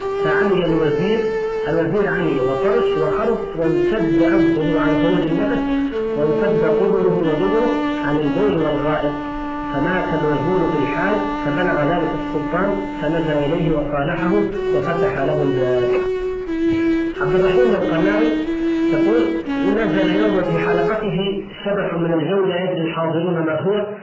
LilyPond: \new Staff \with { instrumentName = "viola" } { \time 4/4 \tempo 4 = 91 g'4 a'2 g'4~ | g'4. f'8 e'4 d'4 | cis'4 a2 d'4~ | d'8 cis'8 d'2.~ |
d'1~ | d'4. e'8 fis'8 g'8 fis'4~ | fis'4 e'4 fis'4 dis'4 | e'4. cis'8 dis'4 gis'4 | }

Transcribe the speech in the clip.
فعمي الوزير الوزير عمي وطرش وخرس وانسد أنفه عن خروج النفس وانسد قبله ودبره عن البول والغائط. فمات الوزير في الحال فبلغ ذلك السلطان فنزل إليه وصالحه وفتح له الباب. عبد الرحيم القناوي يقول نزل يوما في حلقته شبح من الجو لا يدري الحاضرون ما هو